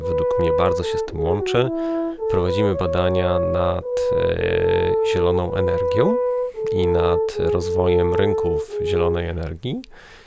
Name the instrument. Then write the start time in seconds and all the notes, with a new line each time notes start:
horn
0.00 B4
0.81 A4
1.14 G#4
1.38 F#4
1.61 E4
2.18 A4
2.44 B4
2.71 C#5
3.81 B4
4.36 A4
5.43 B4
6.54 A4
7.32 G#4
7.58 A4
8.68 G#4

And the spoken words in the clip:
według mnie bardzo się z tym łączy. Prowadzimy badania nad e, zieloną energią i nad rozwojem rynków zielonej energii.